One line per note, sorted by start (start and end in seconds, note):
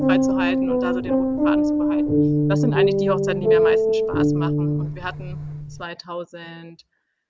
0.00 0.67 C4
0.67 1.02 B3
1.07 1.37 C4
1.37 2.06 D4
2.08 2.73 D3
2.73 3.42 G3
3.43 4.12 A3
4.12 4.81 D3